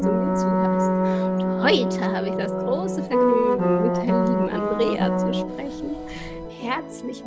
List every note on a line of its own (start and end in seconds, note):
0.00 3.10 F#3
3.10 3.57 B3
3.57 4.05 F3
4.06 4.49 F#3
4.49 4.97 G#3
4.98 5.46 F#3